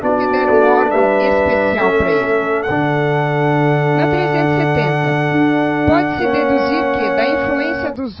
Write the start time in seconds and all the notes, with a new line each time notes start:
0.00 B3 D4 F#4 D5
0.48 A3
0.89 G3 B4 E5
1.78 A3 C#4 A4
2.62 F#5
2.69 D3 D4
5.31 D4
6.17 A#3 C#4 C#5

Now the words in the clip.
porque deram um órgão especial para ele? Na 370, pode-se deduzir que, da influência dos